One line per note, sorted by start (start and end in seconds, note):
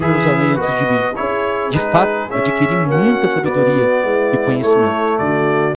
0.00 0.56 E3
0.00 0.55 G#4
0.00 1.16 B4
0.00 0.59 E5
0.55 1.15 B3
0.55 1.13 F#4
0.55 1.15 D#5
1.15 1.72 C#4
1.15 1.73 E4
1.15 2.90 G#4
1.15 1.73 C#5
1.72 2.29 G#3
1.72 2.29 D#4
1.72 2.30 B4
2.29 3.43 C#4
2.29 2.86 C#4
2.29 2.88 E5
2.86 3.44 A#3
2.86 4.03 F#4
2.86 3.44 F#5
3.43 4.59 B3
3.43 4.03 B3
3.43 4.60 D5
4.03 4.60 G#3
4.03 5.19 E4
4.60 5.18 A3
4.60 5.75 A3
4.60 5.18 C#5
5.18 5.75 D3
5.18 5.75 F#4
5.18 5.75 D5